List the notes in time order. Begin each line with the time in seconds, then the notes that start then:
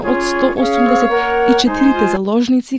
0.00 C#3 F4 G#4 C#5
0.56 C#4 G#4 C#5 F5
0.84 C4
1.08 A#3 A#4 F#5
1.63 G#3 D#4 C5 G#5
1.91 F4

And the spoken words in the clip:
од 184 заложници